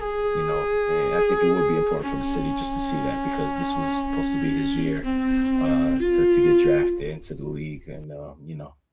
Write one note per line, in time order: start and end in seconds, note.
0.00 2.00 G#4
2.02 5.02 C#4
5.02 6.00 C4
6.00 7.00 F4